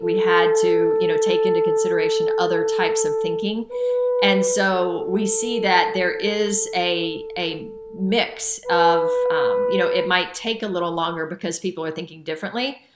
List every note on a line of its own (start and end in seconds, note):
0.00 3.69 A4
3.69 4.70 B4
4.70 8.64 A4
8.64 10.16 B4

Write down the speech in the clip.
We had to, you know, take into consideration other types of thinking. And so we see that there is a, a mix of, um, you know, it might take a little longer because people are thinking differently.